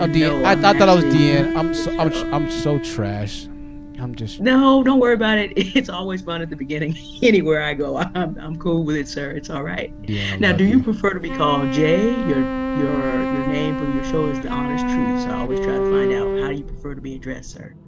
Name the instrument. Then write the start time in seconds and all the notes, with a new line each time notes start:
viola
0.00 E4
3.14 D4
11.27 C4
14.48 B3
15.49 G3